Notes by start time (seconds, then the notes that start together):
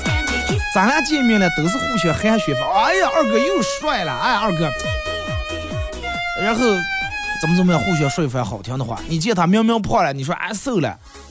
0.00 F#5
0.58 G#5
1.09 F#5
1.64 E5
2.19 D#5
2.72 C#5
3.80 D#5
6.02 F5
6.57 G5
7.10 G#5
7.68 F5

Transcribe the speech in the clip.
咱俩见面了都是互相寒暄法，哎呀，二哥又帅了，哎，二哥。然后怎么怎么样，互相说一番好听的话。你见他明明胖了，你说哎瘦了，